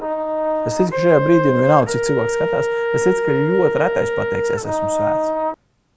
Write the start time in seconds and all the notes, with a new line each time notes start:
0.00 D#4
0.91 C5
1.85 A#4
4.63 D#4